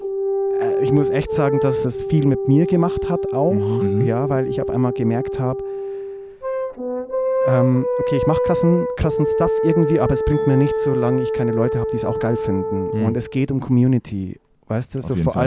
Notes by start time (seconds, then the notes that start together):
0.00 G4
1.26 A4
1.90 G4
6.40 C5
6.77 B3
7.09 C5
7.72 B4
9.01 A4